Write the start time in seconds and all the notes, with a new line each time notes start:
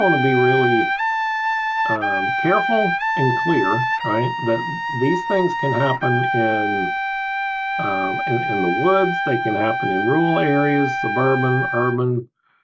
0.00 G5
0.97 A5
2.00 G5
3.00 A5
4.00 A#5
6.00 G5